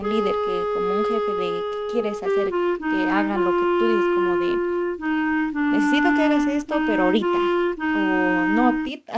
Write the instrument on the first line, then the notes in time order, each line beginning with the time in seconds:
clarinet
0.01 G#4
2.23 G4
2.49 F4
2.79 D#4
3.32 F4
4.98 D#4
5.52 D4
6.68 D#4
7.19 F4
7.77 D#4